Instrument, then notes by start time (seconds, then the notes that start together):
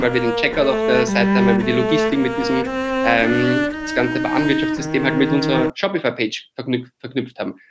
cello
0.00 A#3
0.56 A3
1.07 G3
1.61 A3
2.12 A#3
2.65 C4
3.20 D4
3.71 D#4
4.77 D#3